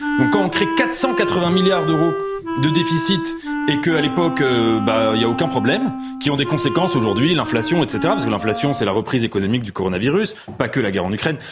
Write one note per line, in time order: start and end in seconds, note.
0.00 0.48 D4
0.48 0.97 E4
0.97 1.46 F4
1.48 2.42 G4
2.42 3.39 E4
3.41 3.85 D4
3.85 6.39 C4
6.42 7.38 F4
7.39 7.87 D#4
7.87 8.35 C#4
8.35 8.84 A#3